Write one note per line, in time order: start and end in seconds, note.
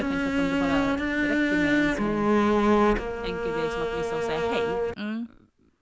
0.00 0.98 C#4
0.98 1.96 D4
1.98 2.96 G#3
2.97 4.94 A#3